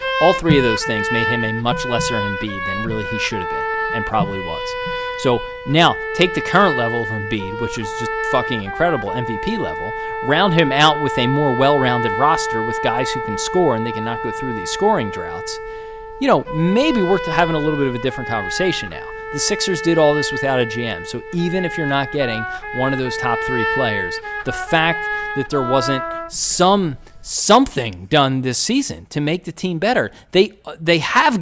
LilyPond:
\new Staff \with { instrumentName = "oboe" } { \time 4/4 \tempo 4 = 73 c''8 b'8 a'4 b'4 cis''8 b'8 | a'4 b'2 a'4~ | a'4 ais'8 a'4 g'8 a'4~ | a'1~ |
a'1 | b'2 gis'4 a'4~ | a'2 gis'4 fis'8 gis'8 | a'4. gis'16 fis'16 gis'4 e'4 | }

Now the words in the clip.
All three of those things made him a much lesser Embiid than really he should have been and probably was. So now take the current level of Embiid, which is just fucking incredible, MVP level, round him out with a more well-rounded roster with guys who can score and they can not go through these scoring droughts you know, maybe we're having a little bit of a different conversation now. The Sixers did all this without a GM. So even if you're not getting one of those top three players, the fact that there wasn't some something done this season to make the team better, they they have